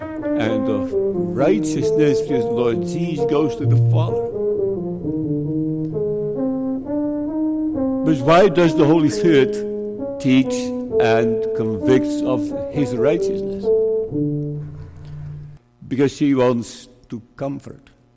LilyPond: \new Staff \with { instrumentName = "tuba" } { \time 4/4 \tempo 4 = 132 dis'8 d'8 c'4 g8 f8 dis4 | a4 ais4 f4 ais4 | ais,4 ais8 gis8 g8 f8 dis8 d8 | dis4 gis4 c'4 d'4 |
dis'4 c'4 cis'4 dis'4 | gis2 cis'4 b4 | a2 d'4. cis'8 | b8 a8 g4 a4 d4 | }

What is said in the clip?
and of righteousness because Lord Jesus goes to the Father. But why does the Holy Spirit teach and convict of His righteousness? Because He wants to comfort,